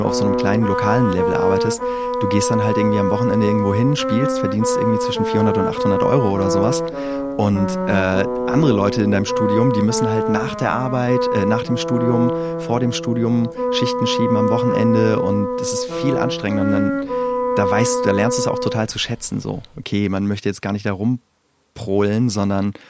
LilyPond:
\new Staff \with { instrumentName = "bassoon" } { \time 4/4 \tempo 4 = 102 b,4 b4 ais4 b4~ | b2~ b8. c'4 b16~ | b8. a4 b4 e4 cis16~ | cis8. fis4 b,2 b16~ |
b8. a4 gis4 b4 e16~ | e2. b4~ | b2. e4 | cis'4 b2. | }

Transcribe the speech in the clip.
du auf so einem kleinen lokalen Level arbeitest. Du gehst dann halt irgendwie am Wochenende irgendwo hin, spielst, verdienst irgendwie zwischen 400 und 800 Euro oder sowas und äh, andere Leute in deinem Studium, die müssen halt nach der Arbeit, äh, nach dem Studium, vor dem Studium Schichten schieben am Wochenende und es ist viel anstrengender. Und dann, da weißt du, da lernst du es auch total zu schätzen. So, okay, man möchte jetzt gar nicht da rumprohlen, sondern